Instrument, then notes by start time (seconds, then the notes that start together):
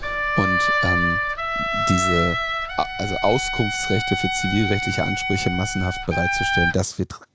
oboe
0.02 D5
1.37 E5
2.68 F#5
6.10 G5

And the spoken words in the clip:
Und ähm, diese also Auskunftsrechte für zivilrechtliche Ansprüche massenhaft bereitzustellen, das wird